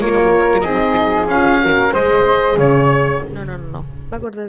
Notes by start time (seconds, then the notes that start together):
0.00 A#3 F4 A#4 C#5
0.60 C4 D#4 G#4 D#5
1.26 C#4 F4 F5
1.60 F#4 A#4
1.92 G#3 G#4 C5 D#5
2.56 C#3 C#5